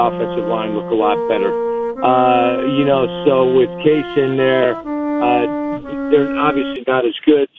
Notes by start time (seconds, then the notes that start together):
0.00 F3
0.99 A#3
1.94 C4
2.91 F3
3.88 F4
4.36 E4
4.83 D4
5.82 C#4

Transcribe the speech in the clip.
offensive line look a lot better. Uh, you know, so with Case in there, uh, they're obviously not as good.